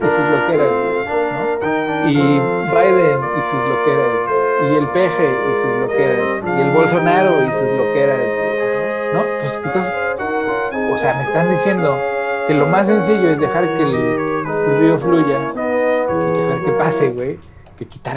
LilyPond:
<<
  \new Staff \with { instrumentName = "trumpet" } { \time 4/4 \tempo 4 = 112 ais'4 f''2 g''4 | f''2 d''2 | c''4 d''2 dis''4 | f''4 g''4 dis''2~ |
dis''2 f''4 fis''4 | gis''2 f''2 | fis''4 cis''4 dis''8 cis''8 b'4 | cis''4 dis''4 cis''2 | }
  \new Staff \with { instrumentName = "horn" } { \time 4/4 f'2 ais'2 | a'4 c''4 ais'2 | c''4 ais'2. | gis'4 g'4 c''2~ |
c''2 cis''8 c''8 ais'4 | gis'8 ais'8 c''4 cis''2~ | cis''4 ais'2 gis'4 | fis'8 e'8 dis'4 gis'4 fis'8 e'8 | }
  \new Staff \with { instrumentName = "trombone" } { \time 4/4 d'4 c'4 d'4 dis'8 d'8 | c'4 f'2.~ | f'2. ais8 c'8 | d'4 dis'2. |
gis'2. fis'8 f'8 | dis'4 gis'2. | cis'4 fis'4 g'4 dis'4 | cis'4 b2 ais4 | }
  \new Staff \with { instrumentName = "tuba" } { \time 4/4 ais4 a4 ais4 dis4 | f4 a4 ais2 | a4 ais4 gis4 g4 | f4 dis4 gis2~ |
gis2 cis'4 dis'8 cis'8 | c'8 ais8 gis4 cis'4. b8 | ais8 gis8 fis8 e8 dis4 gis4 | ais4 b4 e4 fis4 | }
>>